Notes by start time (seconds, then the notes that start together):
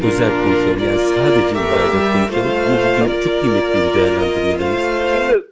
0.00 A#2 D4 F4 A#4
0.77 A#3 F4 A#4 D5
1.53 A3 G4 E5
1.91 G3
2.28 A3 F4 C5 F5
3.05 A#3 A#4 D5
4.19 D#5
4.58 A3 C5 F5